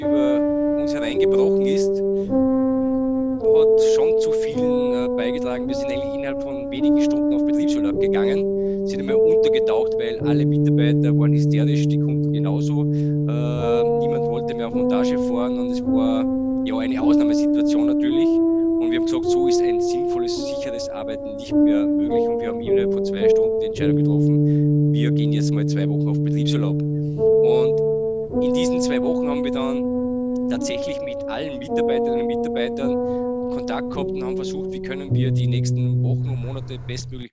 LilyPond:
\new Staff \with { instrumentName = "tuba" } { \time 4/4 \tempo 4 = 53 d'4 g4 c'4 a4 | b4 cis'4 d'4 g4 | a4 d2. | ais4 b4 c'4 d'4 |
e'4 f'4 cis'4 d'8 ais8 | g8 a8 d2. | a4 b2 cis'4 | ais4 b4 fis4 b,4 | }